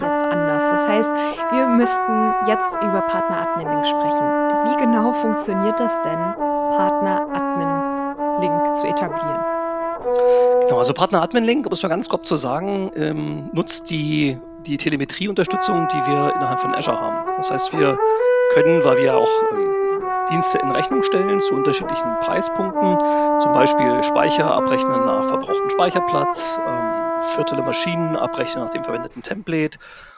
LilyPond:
\new Staff \with { instrumentName = "trombone" } { \time 4/4 \tempo 4 = 66 d'4. e'8 fis'4 e'4 | d'2 e'4 d'4 | cis'4 d'4 e'4 b4 | e'1~ |
e'4 fis'4. e'8 fis'8 g'16 a'16 | b'4 a'8 g'8 fis'4 g'4 | e'4 d'2 c'4 | g'8 f'8 e'2. | }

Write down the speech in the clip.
jetzt anders. Das heißt, wir müssten jetzt über Partner Admin Link sprechen. Wie genau funktioniert das denn, Partner Admin Link zu etablieren. Genau, also Partner Admin Link, muss man ganz grob zu sagen, ähm, nutzt die, die Telemetrie-Unterstützung, die wir innerhalb von Azure haben. Das heißt, wir können, weil wir auch ähm, Dienste in Rechnung stellen zu unterschiedlichen Preispunkten, zum Beispiel Speicher abrechnen nach verbrauchtem Speicherplatz, ähm, virtuelle Maschinen abrechnen nach dem verwendeten Template,